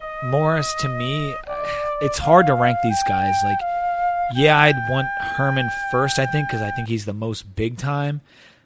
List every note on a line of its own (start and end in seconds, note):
0.00 1.43 D#5
1.46 2.18 D5
2.19 2.89 F5
2.89 3.60 G5
3.60 4.32 F5
4.34 6.86 G5